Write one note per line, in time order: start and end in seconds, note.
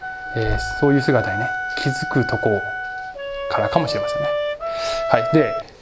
0.00 3.15 F#5
3.15 3.85 C#5
3.85 4.56 D5
4.59 5.62 E5